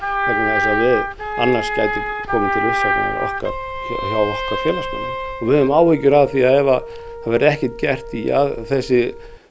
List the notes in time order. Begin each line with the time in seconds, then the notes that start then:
0.00 G4
1.18 G#4
2.27 G4
3.44 C5
5.70 A#4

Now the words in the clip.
vegna þess að við annars gæti komið til uppsagnar okkar hjá okkar félagsmönnum. Og við höfum áhyggjur af því að ef að það verði ekkit gert í að þessi